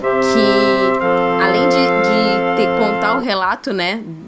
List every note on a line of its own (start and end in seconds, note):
0.00 1.01 C3
0.00 3.22 C4
0.00 1.01 G4
0.00 1.00 E5
1.00 3.24 F3
1.00 3.24 A4
1.00 3.23 F5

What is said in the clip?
que além de, de ter, contar o relato, né,